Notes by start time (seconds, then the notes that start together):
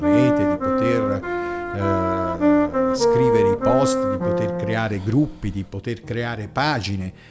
0.00 D4
0.59 C4
1.22 F4
1.79 E4
2.38 D4
2.72 C4
2.98 A#3
3.59 C4
4.19 F3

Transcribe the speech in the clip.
rete, di poter eh, scrivere i post, di poter creare gruppi, di poter creare pagine,